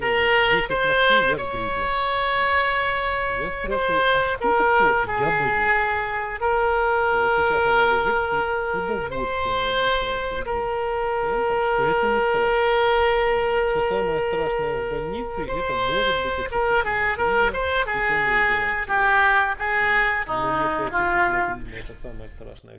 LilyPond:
\new Staff \with { instrumentName = "oboe" } { \time 4/4 \tempo 4 = 89 ais'4 c''4 cis''2~ | cis''4. c''4 ais'4 gis'8~ | gis'4. ais'2~ ais'8~ | ais'4. c''2 ais'8~ |
ais'1~ | ais'2. c''4~ | c''8 ais'8 gis'8 ais'8 c''8 gis'4. | g'4 gis'4 dis'4 f'4 | }